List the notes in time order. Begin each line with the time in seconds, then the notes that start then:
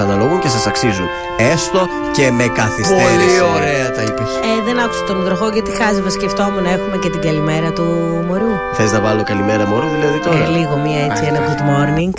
0.00 E4 G4 C5 G5
0.93 F4 A5
1.41 E4
1.86 D4 D5
2.34 C4
2.79 B3 G4 G5
3.26 F5
3.68 C4 E5
4.16 C5
4.62 F3 A4 D5
5.54 G3 G4 B4
8.32 B3 D5 G5
8.78 F4
9.24 C4 D#4 C5
9.74 A#3
10.19 G#3 F5
10.63 A3 D4
10.88 C4
11.09 A#3 D4 A#4
11.55 G3 G#4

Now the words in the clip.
αναλογούν και σας αξίζουν. Έστω και με καθυστέρηση. Πολύ ωραία τα είπες. Ε, δεν άκουσα τον υδροχό γιατί χάζευα σκεφτόμουν να έχουμε και την καλημέρα του μωρού. Θες να βάλω καλημέρα μωρού, δηλαδή τώρα; Ε, λίγο μία έτσι, ένα good morning.